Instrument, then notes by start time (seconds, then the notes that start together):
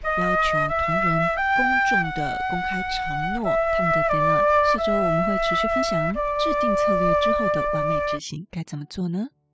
flute
0.03 D#5
0.68 E5
1.36 G5
2.03 F#5
3.43 E5
4.08 D5
4.77 E5
6.14 D5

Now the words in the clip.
要求同仁公众的公开承诺他们的 deadline。下周我们会持续分享制定策略之后的完美执行该怎么做呢？